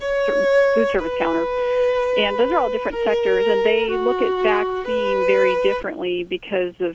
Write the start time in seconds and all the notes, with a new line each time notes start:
0.00 C#5
0.99 B4
2.91 A#4
3.88 F#4
4.84 B4